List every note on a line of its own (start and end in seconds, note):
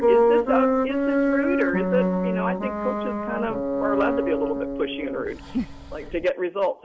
0.00 0.43 A#3
0.45 0.87 C4
0.87 1.72 C#4
1.72 2.58 F#3
2.58 3.45 G#3
3.49 5.23 C#3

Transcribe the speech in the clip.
Is this out, is this rude or is it, you know, I think coaches kind of are allowed to be a little bit pushy and rude, like to get results.